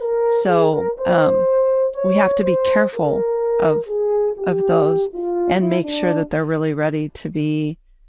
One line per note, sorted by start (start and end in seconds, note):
0.00 0.46 A#4
0.46 0.70 G#4
0.72 0.96 A#4
0.97 1.94 C5
1.94 2.42 C#5
2.42 2.91 C5
2.93 3.86 A#4
3.86 4.35 G#4
4.37 5.10 G4
5.13 5.60 F4
5.60 5.82 E4
5.82 6.31 D4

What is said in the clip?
So um, we have to be careful of of those and make sure that they're really ready to be